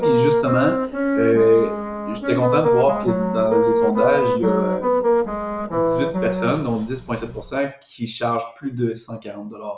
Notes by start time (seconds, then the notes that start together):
0.00 A#3
0.44 C4
0.92 C#4
1.34 G#3
2.21 C#4
2.39 B3
2.62 A#3
2.87 G#3
3.05 F#3
3.48 A#3
3.93 B3
4.41 F#3
4.80 B3
5.02 A#3
5.25 G#3
5.69 E3
6.12 F#3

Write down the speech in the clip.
Puis, justement, euh, j'étais content de voir que dans les sondages, il y a euh, 18 personnes, dont 10,7% qui chargent plus de 140